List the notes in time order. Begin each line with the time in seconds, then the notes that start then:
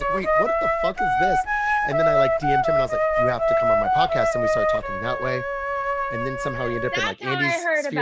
0.00 C#5
0.24 D#5
0.45 E5
0.96 F#5
1.45 G#5
1.91 E5
2.41 F#5
2.63 E5
2.88 D#5
3.38 E5
3.84 F#5
4.08 E5
4.32 D#5
4.82 C#5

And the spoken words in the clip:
like, wait, what the fuck is this? And then I like DM'd him and I was like, you have to come on my podcast, and we started talking that way. And then somehow he ended up That's in like Andy's I heard sphere.